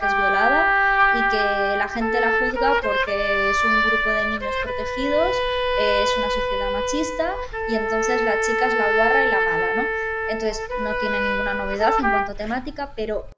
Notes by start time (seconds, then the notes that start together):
0.00 G4
1.99 A4
2.55 A#4
2.82 C5
3.06 D5
4.41 C5
4.65 B4
7.52 A4
10.69 B4
11.79 A4
12.01 G4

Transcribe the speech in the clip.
que es violada y que la gente la juzga porque es un grupo de niños protegidos, eh, es una sociedad machista y entonces la chica es la guarra y la mala, ¿no? Entonces no tiene ninguna novedad en cuanto a temática, pero